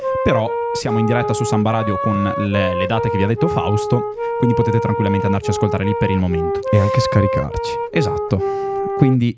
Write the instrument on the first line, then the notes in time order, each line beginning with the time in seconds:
saxophone
0.00 C5
0.42 A#4
0.82 G#4
1.64 C#5
2.50 C5
2.89 A#4
3.33 G#4
4.14 A#4
5.39 G#4
5.79 A#4
6.25 G4
6.62 C5
7.47 A#4
7.89 G#4
8.33 G4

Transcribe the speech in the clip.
Però siamo in diretta su Samba Radio con le, le date che vi ha detto Fausto, quindi potete tranquillamente andarci a ascoltare lì per il momento. E anche scaricarci. Esatto, quindi